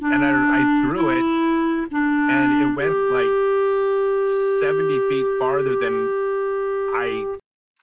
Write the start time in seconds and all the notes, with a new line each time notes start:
0.00 D4
0.94 E4
1.90 D4
2.78 G4